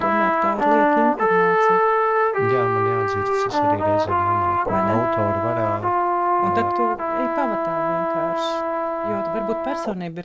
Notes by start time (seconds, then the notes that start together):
0.00 E4
0.59 D4
1.19 A4
2.34 G4
3.51 D4
3.78 D#4
4.08 F4
4.68 E4
5.82 F4
6.98 E4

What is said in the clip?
tomēr tā ir lieka informācija. Jā, man jāatzīst, tas arī reizēm nonāk autora varā. Un tad tu ej pavadā vienkārši. Jo varbūt personība